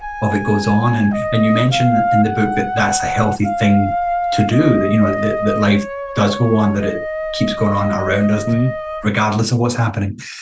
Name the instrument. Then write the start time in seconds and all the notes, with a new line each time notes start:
flute
0.00 G#5
1.12 D#5
1.70 F5
2.23 F#5
3.43 F5
4.50 D#5
5.64 C#5
6.78 D#5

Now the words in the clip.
of it goes on. And, and you mentioned in the book that that's a healthy thing to do, that, you know, that, that life does go on, that it keeps going on around us, mm-hmm. regardless of what's happening.